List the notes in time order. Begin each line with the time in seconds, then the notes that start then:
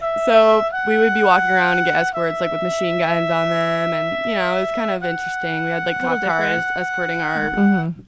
0.00 E5
0.71 F#5
2.13 E5
4.99 F#5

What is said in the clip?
so we would be walking around and get escorts like with machine guns on them, and you know it was kind of interesting. We had like Little cop cars escorting our Mm-hmm.